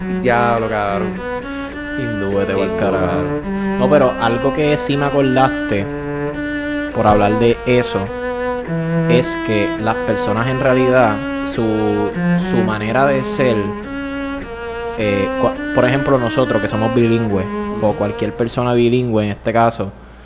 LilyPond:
\new Staff \with { instrumentName = "cello" } { \time 4/4 \tempo 4 = 104 fis8 gis8 ais8 fis8 b8 cis'8 d'4 | a4 d4 g4 c'4 | b8 c'8 d'4 d4 d'4 | b4 ais4 b4 e4 |
e'4 b4 c'4 cis'4 | ais4 f8 fis8 gis2 | cis'4 ais4 c'4 d'4 | dis'8 d'8 c'8 ais8 gis4 ais4 | }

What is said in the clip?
Diablo, cabrón. Hindú, vete pa'l Hindú, carajo. cabrón. No, pero algo que sí me acordaste por hablar de eso es que las personas en realidad, su, su manera de ser, eh, por ejemplo nosotros que somos bilingües, o cualquier persona bilingüe en este caso,